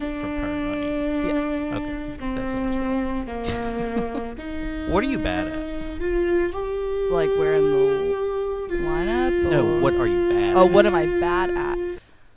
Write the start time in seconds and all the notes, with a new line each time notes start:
0.00 D4
2.19 C4
3.26 A#3
4.37 D#4
6.00 F4
6.53 G4
8.69 F4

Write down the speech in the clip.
from her, not you. Yes. Okay, that settles that. what are you bad at? Like where in the l- lineup? No, what are you bad at? Oh, at? what am I bad at?